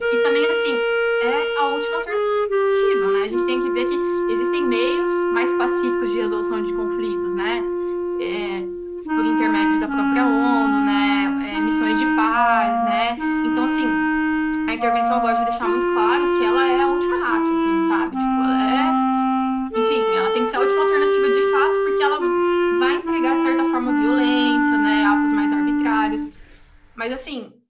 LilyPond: \new Staff \with { instrumentName = "clarinet" } { \time 4/4 \tempo 4 = 73 ais'2~ ais'8 gis'8 g'4 | f'1~ | f'2. dis'4 | cis'2 dis'4 ais4 |
dis'2 ais4 f'4~ | f'4 e'4 c'2 | a'4 g'2 f'4 | e'4 d'2. | }